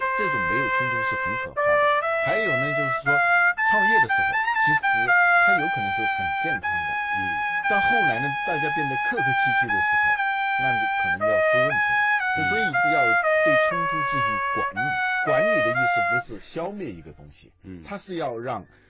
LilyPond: \new Staff \with { instrumentName = "trumpet" } { \time 4/4 \tempo 4 = 118 c''2. d''4 | e''2 f''4 a''4 | g''8 a''16 ais''16 a''8 g''8 f''4 g''4~ | g''4 gis''2 g''4 |
gis''2 g''4 gis''4 | g''2 dis''4 gis''4 | fis''4 f''4 dis''4 cis''4~ | cis''4 fis''4 dis''4 f''4 | }